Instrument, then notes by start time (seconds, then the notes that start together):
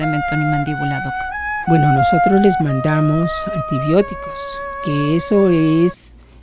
flute
0.00 F5
0.65 F#5
1.31 G#5
1.65 F#5
1.97 F5
2.29 F#5
2.65 D#5
3.98 C#5